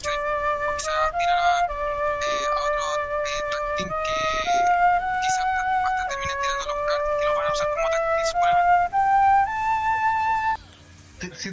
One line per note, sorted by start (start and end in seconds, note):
0.03 0.83 D5
0.83 1.11 D#5
1.12 1.67 F5
1.68 3.88 D5
3.88 4.43 D#5
4.44 4.99 F5
4.99 6.08 F#5
6.08 6.63 C#5
6.64 7.76 D5
7.76 8.31 E5
8.32 8.88 F5
8.91 9.45 G5
9.45 10.56 A5